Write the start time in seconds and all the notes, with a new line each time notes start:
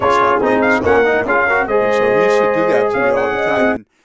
0.00 C#4 F4 G#4 C#5
0.41 C4 D#4 D#5
0.61 F5
0.82 A#3 C#4 A#4 F#5
1.05 D#4
1.25 C#4 F4 G#4 F5
1.46 F#4 A#4
1.66 G#3 G#4 C5 D#5
2.93 C#4 C#5 F5
3.15 F#5
3.35 D#5
3.55 C4